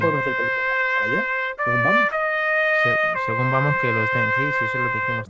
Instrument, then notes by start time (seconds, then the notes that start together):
trumpet
0.00 C5
1.58 D5
2.11 D#5
3.14 C5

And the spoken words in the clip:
podemos hacer pedidos por allá? Según vamos. Se- según vamos que lo estén, sí, sí, eso lo dijimos